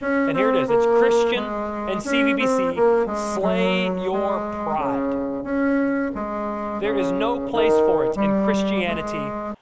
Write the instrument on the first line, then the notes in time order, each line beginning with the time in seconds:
bassoon
0.01 C#4
0.33 C4
0.67 A#3
1.35 G#3
2.04 C#4
2.39 C4
2.76 A#3
3.06 G#3
3.42 F#3
4.12 G#3
4.77 C#3
5.43 C#4
6.14 G#3
6.82 C#3
7.52 D#3
8.15 G3
8.87 G#3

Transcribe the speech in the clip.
And here it is it's Christian and CVBC, slay your pride. There is no place for it in Christianity